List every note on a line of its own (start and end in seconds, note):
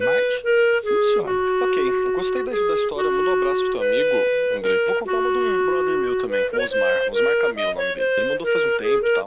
0.00 0.41 B4
0.43 0.83 A#4
0.83 1.24 G#4
1.24 2.50 F#4
2.50 2.92 G#4
2.95 3.78 F#4
3.78 4.61 B4
4.61 5.03 A#4
5.05 6.29 F#4
6.29 6.50 B4
6.51 6.59 A#4
6.59 6.69 C#5
6.70 7.12 C5
7.12 7.54 A#4
7.55 7.76 D#5
7.76 7.97 C#5
7.97 8.39 C5
8.43 8.81 A#4
8.81 9.02 G#4
9.02 9.23 A#4